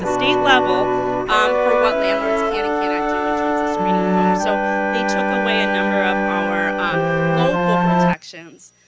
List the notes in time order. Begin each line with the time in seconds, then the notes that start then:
0.00 B2 D4 F#4 B4
1.27 B3 F#4 B4 D5
1.89 C#4 E4 E5
2.21 A4
2.49 D4 F#5
3.78 F#3 A5
4.37 G3 B4 G5
6.88 E3 G4 C5
7.51 F3 F4 A5
7.85 E4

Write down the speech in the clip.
the state level um, for what landlords can and cannot do in terms of screening folks. So they took away a number of our um, local protections